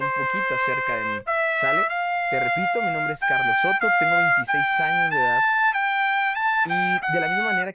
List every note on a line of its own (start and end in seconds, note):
0.00 1.24 C5
1.26 1.89 E5
1.89 3.17 F5
3.20 3.80 G5
3.80 4.44 F5
4.47 5.11 G5
5.11 5.73 A5
5.73 6.35 G5
6.35 6.67 A5
6.69 7.01 G5
7.02 7.65 F#5